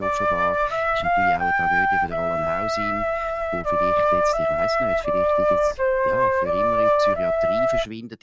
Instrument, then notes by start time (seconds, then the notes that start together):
flute
0.00 D5
0.70 E5
1.03 F5
1.38 G5
2.10 E5
3.64 D5
4.33 E5
5.03 D5
5.77 C5
6.45 D5
7.15 E5